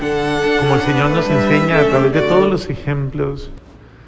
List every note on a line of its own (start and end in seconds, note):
0.00 0.43 D3
0.00 1.69 D4
0.00 0.83 A4
0.00 1.28 F#5
0.45 0.63 D4
0.63 0.85 C#4
0.83 1.08 B3
0.83 1.69 B4
1.08 1.25 A3
1.25 1.68 G3
1.25 2.12 E5
1.69 2.14 A3
1.69 2.12 C#4
1.69 1.92 A4
1.92 2.13 G4
2.12 2.58 D3
2.12 2.57 A3
2.12 2.58 F#4
2.12 2.55 D5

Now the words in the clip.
como el Señor nos enseña a través de todos los ejemplos,